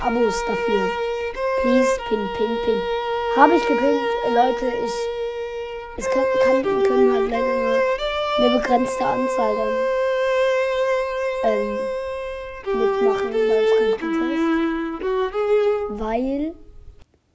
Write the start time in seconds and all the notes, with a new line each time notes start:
0.00 A#4
1.35 C5
1.98 A#4
6.00 C5
6.63 G4
7.33 C5
7.98 D5
8.63 C5
12.64 G4
13.31 A4
14.01 E4
15.01 F#4
15.32 G#4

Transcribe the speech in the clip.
Abos dafür. Please, pin, pin, pin. Habe ich gepinnt, Leute, ich. Es kann, kann, können halt leider nur eine begrenzte Anzahl dann ähm, mitmachen beim Skin Contest. Weil